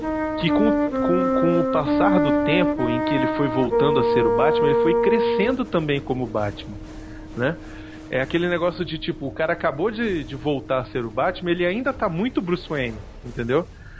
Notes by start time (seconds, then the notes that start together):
0.00 D#4
0.46 D4
0.90 C4
1.84 D4
2.76 D#4
3.70 A#3
5.53 D#4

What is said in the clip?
Que com, com, com o passar do tempo em que ele foi voltando a ser o Batman, ele foi crescendo também como Batman, né? É aquele negócio de tipo, o cara acabou de, de voltar a ser o Batman, ele ainda tá muito Bruce Wayne, entendeu?